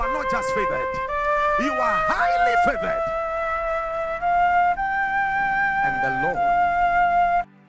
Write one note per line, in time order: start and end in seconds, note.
0.01 1.08 C5
1.08 1.61 D5
1.61 2.15 D#5
2.18 2.72 F5
2.72 4.20 E5
4.20 4.74 F5
4.76 6.34 G5
6.34 7.42 F5